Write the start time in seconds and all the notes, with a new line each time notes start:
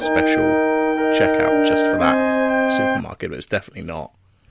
0.00 D#4 A#4 G5
0.96 A#4 D#5
1.49 D4
1.98 C4 C5 G#5
2.49 G5